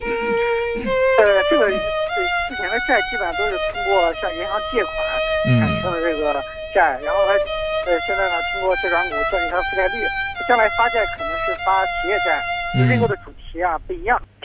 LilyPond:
\new Staff \with { instrumentName = "violin" } { \time 4/4 \tempo 4 = 145 ais'2 c''4 d''4 | dis''4 f''4 fis''2 | f''8 dis''8 f''4 dis''2~ | dis''1~ |
dis''4 d''4 dis''4 f''4~ | f''4 g''4 e''8 f''8 g''4~ | g''4 f''2 e''4 | f''1 | }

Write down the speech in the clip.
呃，这个呃之前的债基本上都是通过向银行借款产生的这个债，然后它呃现在呢通过债转股降低它的负债率，将来发债可能是发企业债。认购的主题啊不一样，